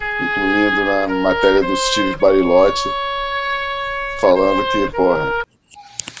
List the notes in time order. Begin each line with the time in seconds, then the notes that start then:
0.00 G#4
1.08 A#4
1.61 C5
2.19 C#5
4.34 C5
4.93 A#4